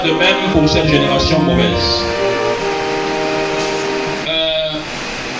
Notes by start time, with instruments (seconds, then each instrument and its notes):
0.00 cello C4, saxophone D#4 G4, violin D#5
0.42 cello A#3
0.83 cello G#3, saxophone F4 C5
1.28 cello F3, saxophone A#4
1.52 saxophone G#4
1.70 cello A#3, saxophone A#4, violin D5
2.14 cello A#2, saxophone G4
2.35 saxophone G#4
2.56 cello D#3, saxophone G4, violin D#5